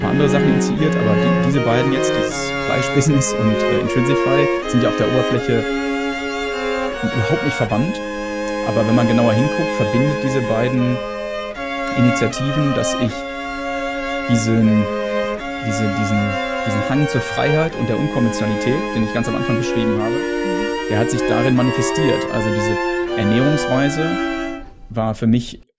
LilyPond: <<
  \new Staff \with { instrumentName = "violin" } { \time 4/4 \tempo 4 = 78 gis'4 cis''4 dis''4 f''4 | dis''4 cis''4 dis''4 f''4~ | f''4 fis''4 gis''2~ | gis''2 dis''4 f''4 |
dis''4 f''2 dis''4 | f''2 g''4 gis''4~ | gis''2 ais''4. gis''8 | ais''4 a''4 g''2 | }
  \new Staff \with { instrumentName = "violin" } { \time 4/4 dis'4 gis'4 ais'8 c''8 cis''4 | c''4 ais'4 gis'2 | cis''2 c''2~ | c''2. cis''4 |
dis''4 cis''2 c''4 | cis''2. c''4~ | c''4 cis''8 b'8 ais'4. c''8 | cis''8 c''4. d''4 e''4 | }
  \new Staff \with { instrumentName = "viola" } { \time 4/4 c'4 cis'4 fis'4 gis'4~ | gis'8 fis'8 f'4 dis'4 cis'4 | gis'4 ais'4 dis'2~ | dis'2 gis'2~ |
gis'1~ | gis'2 ais'4 dis'4~ | dis'4 f'2 fis'4 | g'4 f'2 e'4 | }
  \new Staff \with { instrumentName = "cello" } { \time 4/4 fis4 f4 dis4 cis4 | gis4 ais4 c'4 cis'4~ | cis'8 c'8 ais4 gis2~ | gis2. cis'4 |
c'4 cis'2 gis4 | cis'4 c'4 ais4 gis4~ | gis4 cis'4 d'4 dis'4 | e'4 f'4 b4 cis'4 | }
>>